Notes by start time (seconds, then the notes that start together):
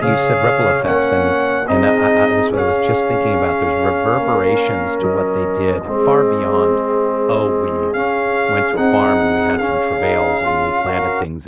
0.00 C#3 G#4 C#5 F5
0.82 A#3 C#4 F#5
1.67 C4 D#4 G#4 D#5
2.51 C#4 F5
4.16 A#3 A#4
4.99 F#3 D#5
5.86 G#3 C4 G#4
7.93 C#4 F5
8.75 C4 D#4 F#5
9.58 C#4 F5
10.00 D#4
10.43 F4
10.85 F#4 A#4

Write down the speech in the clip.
You said ripple effects, and and I, I, that's what I was just thinking about. There's reverberations to what they did far beyond. Oh, we went to a farm and we had some travails and we planted things